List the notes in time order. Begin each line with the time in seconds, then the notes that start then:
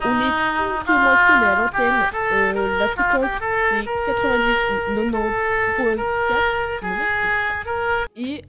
0.00 D#4
0.86 F4
1.72 G4
2.12 A4
2.54 A#4
2.96 F4
3.21 G4
3.40 A4
3.85 A#4
5.13 A4
5.96 A#4
6.82 G#4
7.65 A#4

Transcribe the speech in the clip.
on est tout ce mois-ci, on est à l'antenne. Euh, la fréquence, c'est 90 ou 90.4. C'est 90 Oui. Et